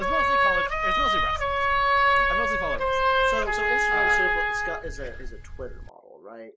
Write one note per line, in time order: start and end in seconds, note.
0.00 0.69 C#5
0.69 1.39 D#5
1.39 2.79 C#5
2.79 3.45 C5
3.45 4.85 G#4